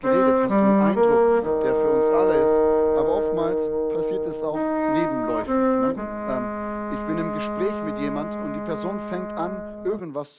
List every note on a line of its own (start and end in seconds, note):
0.03 0.48 C4
0.48 0.94 G3
0.94 1.42 A#3
1.43 4.52 D#3
4.52 5.46 D#4
5.46 5.94 C4
5.96 10.00 G#3